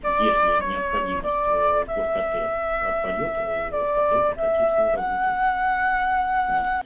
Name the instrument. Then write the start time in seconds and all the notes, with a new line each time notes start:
flute
0.03 D5
0.60 C#5
1.23 D5
1.87 E5
3.71 D5
4.36 E5
4.96 F#5